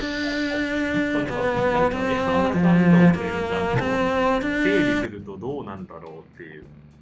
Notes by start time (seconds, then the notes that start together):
0.00 D4
1.29 B3
1.91 C4
2.53 F3
3.14 A#3
3.79 C4
4.42 D4